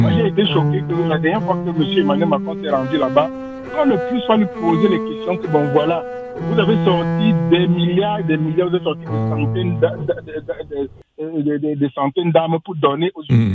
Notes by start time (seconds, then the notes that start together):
0.00 E3
0.48 D3
0.91 E3
1.38 F3
1.80 G3
2.74 C4
3.67 B3
4.54 A3
5.46 B3
6.39 E3
9.07 A2